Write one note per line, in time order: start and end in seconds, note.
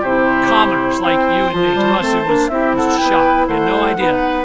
0.00 1.00 C3
0.00 1.51 E4
0.00 0.98 G4
0.00 1.02 C5
1.02 1.52 C4
1.02 2.50 C5
1.02 1.51 G5
1.51 1.74 F3
1.51 1.97 F4
1.51 2.47 A5
1.74 1.99 G3
1.97 2.25 A3
1.97 2.22 C4
2.26 2.49 A#3
2.26 2.50 D4
2.47 2.98 C4
2.47 3.94 E4
2.47 2.76 G4
2.47 2.72 E5
2.76 2.99 A4
2.76 2.97 F#5
2.97 3.47 B3
2.97 3.47 B4
2.97 3.46 G5
3.47 3.97 A3
3.47 3.96 C5
3.47 4.44 F#5
3.94 4.44 B3
3.94 4.44 D#4
3.94 4.44 B4